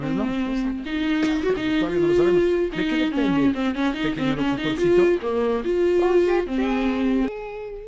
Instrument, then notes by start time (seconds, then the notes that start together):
viola
0.00 C4
0.85 D#4
1.43 F#4
1.56 D#4
1.87 F4
2.72 D#4
3.11 C#4
3.54 C4
3.74 C#4
3.94 D#4
4.18 C4
4.37 C#4
4.57 D#4
4.77 F4
5.21 A#3
5.64 F4
6.47 C4